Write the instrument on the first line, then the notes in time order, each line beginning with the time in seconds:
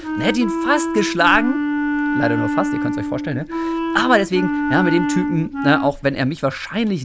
clarinet
0.00 D#4
0.37 E4
1.16 D4
3.47 E4
4.31 D4
5.49 C#4